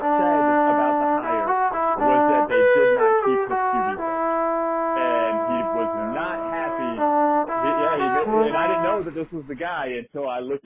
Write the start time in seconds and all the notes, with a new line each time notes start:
0.00 D4
1.22 E4
1.46 F#4
1.72 E4
1.99 D4
2.50 B4
2.98 A4
3.22 G4
3.50 F#4
3.97 E4
6.96 D4
7.47 E4
7.99 F#4
8.25 A3
8.49 E4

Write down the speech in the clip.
said about the hire was that they did not keep his QB coach, and he was Yeah, not happy. He, yeah, he, and I didn't know that this was the guy until I looked